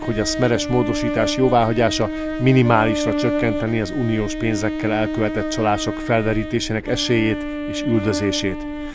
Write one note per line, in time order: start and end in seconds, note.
0.00 0.53 D#4
0.53 1.58 D4
1.59 2.62 D#4
2.62 3.65 D4
3.65 6.81 D#4
6.85 8.93 D4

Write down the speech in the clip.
hogy a szmeres módosítás jóváhagyása minimálisra csökkenteni az uniós pénzekkel elkövetett csalások felderítésének esélyét és üldözését.